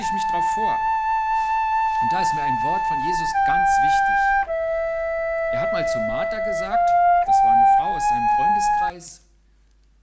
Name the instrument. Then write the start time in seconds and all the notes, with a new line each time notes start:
flute
0.00 A5
3.33 G5
4.46 E5
6.69 F5
7.25 G5
7.79 G#5